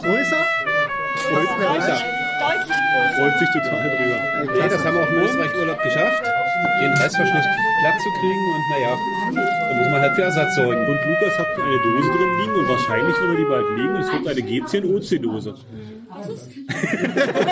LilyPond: \new Staff \with { instrumentName = "trumpet" } { \time 4/4 \tempo 4 = 135 e''4. d''8 cis''2 | fis''2 g''4 fis''4 | e''2 d''2~ | d''4 dis''4 f''2 |
g''4 a''4 ais''2~ | ais''4 f''2 fis''4 | dis''2 cis''4 c''4 | cis''4 ais'4 gis'4 fis'4 | }